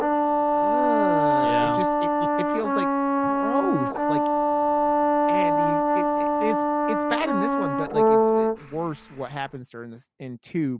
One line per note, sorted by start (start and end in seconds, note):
0.00 2.63 D4
2.63 3.94 C#4
3.96 7.24 D4
7.24 7.90 C#4
7.90 8.56 A3